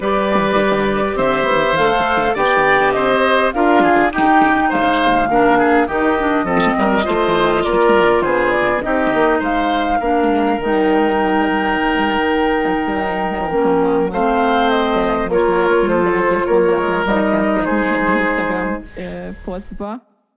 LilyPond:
<<
  \new Staff \with { instrumentName = "flute" } { \time 4/4 \tempo 4 = 102 d''2 e''4 f''4 | g''4 dis''4 f''4 g''4 | f''2 dis''2~ | dis''4 d''4 c''8 d''8 dis''4 |
f''2 g''2~ | g''1 | f''4 dis''4 cis''4 c''4 | cis''4 dis''4 c''2 | }
  \new Staff \with { instrumentName = "oboe" } { \time 4/4 b'2 c''2 | d''4 c''4 ais'8 gis'8 g'4 | c''4 ais'8 gis'8 g'4 a'8 ais'8 | c''4 ais'4 gis'4 g'4 |
c''4 ais'2.~ | ais'1 | c''2 ais'4 a'4 | ais'2 gis'2 | }
  \new Staff \with { instrumentName = "clarinet" } { \time 4/4 g'2. a'4 | g'2 f'4 dis'4~ | dis'4 d'4 dis'8 d'8 c'4 | f'2. dis'4~ |
dis'4 d'4 dis'2~ | dis'2. cis'4 | c'2 f'2~ | f'4 dis'2. | }
  \new Staff \with { instrumentName = "bassoon" } { \time 4/4 g2 c'8 b8 a4 | b4 c'4 d'4 dis'4 | gis4 ais4 dis4 f8 g8 | a4 ais4 b4 c'8 ais8 |
gis4 ais4 dis2~ | dis2 dis'4 ais4 | a2 ais4 f4 | ais8 gis8 g4 gis2 | }
>>